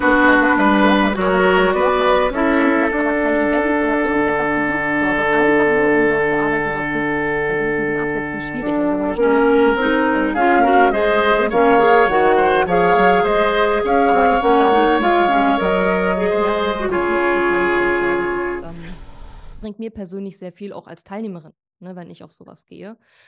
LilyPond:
<<
  \new Staff \with { instrumentName = "flute" } { \time 4/4 \tempo 4 = 103 b'2 cis''4 d''4 | e''4 fis''2.~ | fis''1~ | fis''1~ |
fis''4.~ fis''16 f''4 dis''4 f''16~ | f''8. fis''4 f''4 dis''4 f''16~ | f''8. fis''4 f''4 dis''4~ dis''16~ | dis''4 cis''2. | }
  \new Staff \with { instrumentName = "oboe" } { \time 4/4 fis'4 b'4 ais'4 b'4 | a'1~ | a'1~ | a'2.~ a'8. ais'16~ |
ais'4.~ ais'16 gis'8 ais'8 c''4 cis''16~ | cis''4~ cis''16 c''8 cis''4 c''4 cis''16~ | cis''1 | c''4 gis'2. | }
  \new Staff \with { instrumentName = "clarinet" } { \time 4/4 d'2 fis'2 | e'4 d'2.~ | d'1~ | d'2.~ d'8. cis'16~ |
cis'8. dis'4 f'8 fis'8 gis'4 cis'16~ | cis'16 gis'8 fis'4 gis'2~ gis'16~ | gis'8. cis'8 dis'8 f'8 cis'8 ais'4 gis'16~ | gis'8. fis'16 f'2. | }
  \new Staff \with { instrumentName = "bassoon" } { \time 4/4 b4 g4 fis4 b4 | cis'4 d'2 d4~ | d1~ | d2~ d8. d'4 ais16~ |
ais8. c'4 cis'4 gis4 ais16~ | ais8. dis4 f8 fis8 gis4 cis'16~ | cis'16 c'8 ais4 gis4 fis4~ fis16 | gis4 cis2. | }
>>